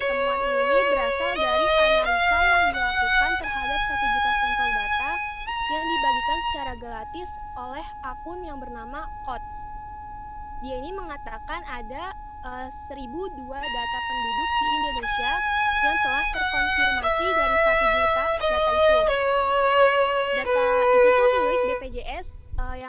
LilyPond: \new Staff \with { instrumentName = "violin" } { \time 4/4 \tempo 4 = 88 cis''2 dis''4 f''4 | fis''4 gis''2. | ais''2 gis''2~ | gis''1~ |
gis''1 | ais''2 gis''2 | fis''4 e''2 dis''4 | cis''2 b'2 | }